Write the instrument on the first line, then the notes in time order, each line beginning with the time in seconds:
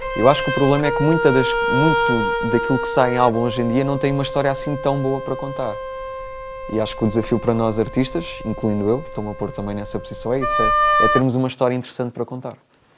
oboe
0.00 C5
0.83 A#4
3.31 C5
10.40 D5